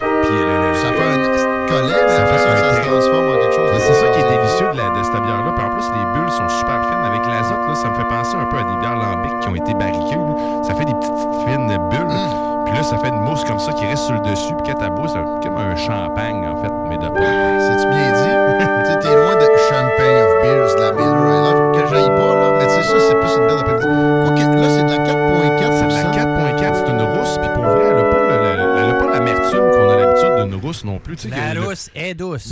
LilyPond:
<<
  \new Staff \with { instrumentName = "trumpet" } { \time 4/4 \tempo 4 = 63 dis''2 f''4 dis''4~ | dis''4 d''2.~ | d''2 f''2~ | f''1~ |
f''2 g''2 | e''2 d''4 e''4~ | e''4 fis''2.~ | fis''4 e''4 fis''8 e''8 d''8 e''8 | }
  \new Staff \with { instrumentName = "horn" } { \time 4/4 ais'4 c''4 d''4 c''4~ | c''4 ais'2.~ | ais'1~ | ais'1~ |
ais'2. d''4~ | d''4 cis''4 a'4 b'4 | a'1~ | a'4 b'4 fis'2 | }
  \new Staff \with { instrumentName = "trombone" } { \time 4/4 g'2 gis'4 g'4 | fis'4 f'2.~ | f'2 d'2~ | d'1~ |
d'1 | a'4. g'8 fis'4 d'4 | cis'4 d'2.~ | d'2 cis'4 b4 | }
  \new Staff \with { instrumentName = "tuba" } { \time 4/4 dis'4 c'4 b4 c'8 ais8 | a4 ais2.~ | ais1~ | ais1~ |
ais2 g2 | a2 d4 g4 | a4 d2. | fis4 gis4 ais4 b4 | }
>>